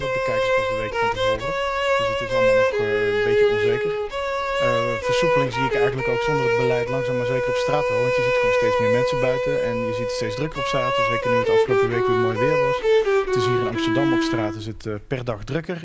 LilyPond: \new Staff \with { instrumentName = "violin" } { \time 4/4 \tempo 4 = 131 c''2 ais'8 c''8 cis''4~ | cis''4 c''4 gis'2~ | gis'4 cis''2 b'4 | ais'8 gis'8 ais'2 b'4~ |
b'1~ | b'2. cis''4~ | cis''8 b'8 a'8 g'8 fis'4 b'4 | a'8 g'8 fis'4 e'2 | }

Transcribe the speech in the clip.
Dat bekijken ze pas de week van tevoren. Dus het is allemaal nog een beetje onzeker. Versoepeling zie ik eigenlijk ook zonder het beleid langzaam maar zeker op straat wel. Want je ziet gewoon steeds meer mensen buiten. En je ziet het steeds drukker op straat. Zeker nu het afgelopen week weer mooi weer was. Het is hier in Amsterdam op straat is het per dag drukker.